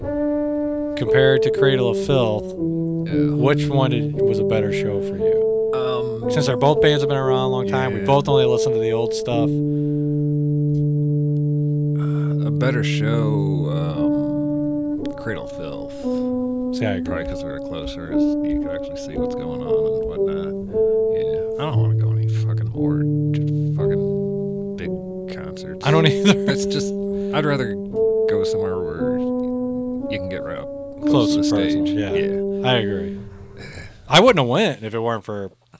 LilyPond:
\new Staff \with { instrumentName = "tuba" } { \time 4/4 \tempo 4 = 58 d'4 a8 g8 fis8 e8 d4 | g4 a4 b8 a8 g4 | a4 d2.~ | d4. d'4 cis'4 b8~ |
b8 cis'4 d'8 cis'8 b8 a8 g8 | a4 a,4 d4 g4 | fis4 g2 a4 | b4 cis'4 d'4 g4 | }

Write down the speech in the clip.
compared to Cradle of Filth, Yeah. which one did, was a better show for you? Um. Since our both bands have been around a long time, we both only listen to the old stuff. a better show, um, Cradle of Filth. See, I agree. Probably because we were closer, as you could actually see what's going on and whatnot. Yeah, I don't want to go any fucking more just fucking big concerts. I don't either. It's just I'd rather go somewhere where you can get right up Close close, to the and stage. yeah. yeah. I agree. I wouldn't have went if it weren't for